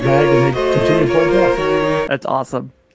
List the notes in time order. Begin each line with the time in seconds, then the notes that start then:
0.00 A#3 F4 A#4 C#5
0.52 A3 F#4 C5 D#5
0.80 F4
1.06 A#3 A#4 C#5
1.30 C5
1.56 D#3 F#4 C#5
1.81 D#4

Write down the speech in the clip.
bag, and they continued playing golf. That's awesome.